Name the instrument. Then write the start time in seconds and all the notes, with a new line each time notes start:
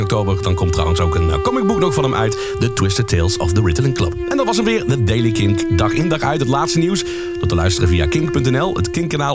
viola
0.00 G4
3.12 F4
5.17 E4
6.18 F4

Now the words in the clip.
oktober. Dan komt trouwens ook een eh, comicboek nog van hem uit. The Twisted Tales of the Ritalin Club. En dat was hem weer. De Daily Kink. Dag in dag uit. Het laatste nieuws. Door te luisteren via kink.nl. Het Kink-kanaal